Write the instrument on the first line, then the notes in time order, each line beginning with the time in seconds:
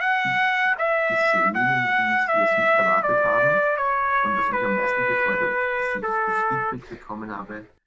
trumpet
0.00 F#5
0.78 E5
1.54 F#5
2.27 E5
3.02 D5
3.77 C#5
4.52 B4
6.02 A4